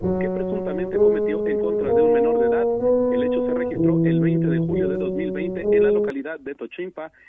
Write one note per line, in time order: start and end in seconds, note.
0.02 0.93 F#3
0.93 1.87 G#3
1.87 2.79 A#3
2.79 3.73 B3
3.75 4.69 E3
4.71 5.62 F#3
5.62 6.09 G#3